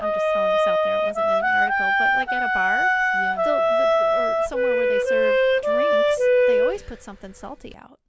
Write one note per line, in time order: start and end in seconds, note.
0.00 1.12 D#5
1.14 1.41 E5
1.41 1.68 F#5
1.68 2.24 G5
2.26 3.35 F#5
3.35 4.48 E5
4.52 5.04 B4
5.04 5.60 C5
5.62 6.17 D5
6.17 6.73 B4